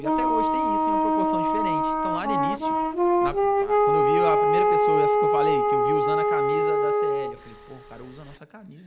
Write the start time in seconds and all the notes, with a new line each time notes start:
0.00 D#4
2.20 C#4
2.57 D#4
2.93 F4
3.31 G4
3.65 G#4